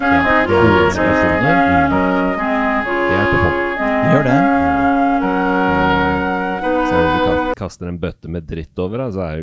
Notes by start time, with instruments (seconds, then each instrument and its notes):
0.00 bassoon C#4, clarinet C#4, oboe G#4, flute F5
0.23 bassoon C4, clarinet D#4, flute D#5
0.44 bassoon A#3, clarinet F4, oboe A#4, flute C#5
0.91 bassoon C4, clarinet D#4, oboe G#4, flute D#5
1.41 bassoon C#4, clarinet C#4, flute F5
1.88 bassoon F#3, oboe A#4, flute D#5
2.36 bassoon G#3, clarinet C4, oboe G#4
2.83 bassoon C#3, clarinet F4, flute C#5
3.76 bassoon G#3, clarinet C4, flute D#5
4.24 clarinet C#4, bassoon C#4, flute F5
4.72 bassoon C#3
5.20 bassoon F#3, oboe A#4, flute F#5
6.59 bassoon B3, clarinet D#4, oboe B4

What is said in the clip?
Ja, det er jo Gode ganske relasjoner. Mm. Det hjelper på. Det gjør det. Mm. For uh, hvis det er noen som kaster en bøtte med dritt over deg, så er det